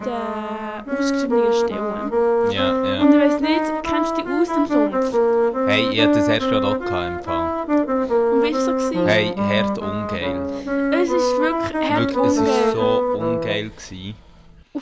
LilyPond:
\new Staff \with { instrumentName = "bassoon" } { \time 4/4 \tempo 4 = 141 gis2 cis'4 ais4 | gis4 ais4 c'4 d'4 | dis'4 e'4 f'8 e'8 d'8 c'8 | ais4 c'4 d'4 c'4 |
f'4 e'4 d'8 c'8 ais4 | c'4 f4 g4 gis4 | cis4 cis'4 b4 e'8 dis'8 | cis'8 b8 a4 b4 e4 | }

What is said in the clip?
den ausgeschriebenen Stellen. Ja, ja. Und ich weiß nicht, kennst du dich aus dem Sumpf? Hey, ich hatte das erst gerade auch gehabt im Fall. Und wie war es so? Gewesen? Hey, hart ungeil. Es ist wirklich hart Wirklich, es ungeil. war so ungeil. Gewesen. Und